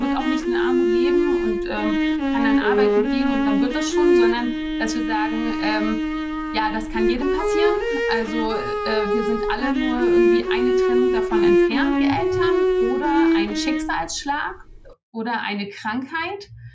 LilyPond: \new Staff \with { instrumentName = "viola" } { \time 4/4 \tempo 4 = 138 cis'8 dis'8 f'2. | dis'4 cis'4 gis4 cis'4~ | cis'8 dis'8 f'4 dis'2~ | dis'1 |
f'8 fis'8 gis'4 ais'4 dis'8 gis'8~ | gis'2 cis'8 dis'8 f'4 | fis'2 f'4 cis'4 | fis'2 e'4 dis'4 | }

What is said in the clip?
wird auch nicht in Armut leben und ähm, kann dann arbeiten gehen und dann wird das schon, sondern dass wir sagen, ähm, ja, das kann jedem passieren. Also äh, wir sind alle nur irgendwie eine Trennung davon entfernt, wir Eltern, oder ein Schicksalsschlag oder eine Krankheit.